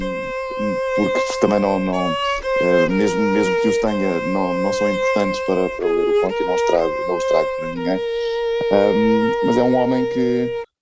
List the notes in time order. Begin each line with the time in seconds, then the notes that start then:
0.00 C5
1.93 C#5
2.42 C5
2.89 A#4
3.87 C5
5.82 G#4
6.29 A#4
6.79 C5
7.75 A#4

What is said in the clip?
porque também não, não uh, mesmo, mesmo que os tenha, não, não são importantes para, para ler o conto e não os trago, não os trago para ninguém. Um, mas é um homem que,